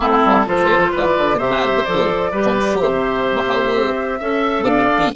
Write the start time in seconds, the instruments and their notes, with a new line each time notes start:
0.00 bassoon A3, clarinet C4, oboe E4, flute A4
0.24 bassoon G3
0.46 bassoon F3, clarinet F4, oboe A4, flute C5
0.91 bassoon E3, oboe B4, flute D5
1.17 bassoon D3
1.37 bassoon C3, clarinet G4, oboe C5, flute E5
1.84 bassoon F3, clarinet A4, flute D5
2.31 bassoon G3, clarinet G4, oboe B4
2.79 bassoon C3, oboe C5, flute E5
3.73 bassoon C4
4.19 bassoon C#4, clarinet A4, oboe E5
4.64 bassoon D4, oboe D5, flute F5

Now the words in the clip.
arafah ya dah kenal betul confirm bahawa bermimpi